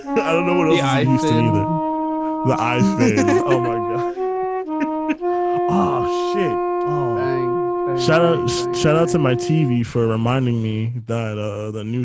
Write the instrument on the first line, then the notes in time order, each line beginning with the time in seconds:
saxophone
0.00 C#4
1.02 D#4
3.11 F4
4.12 F#4
4.63 D#4
5.16 F4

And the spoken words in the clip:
I don't know what else is used to either. The eye fin. oh my god. oh shit. Oh. Bang, bang. Shout out! bang, sh- bang, shout out to my TV for reminding me that uh, the new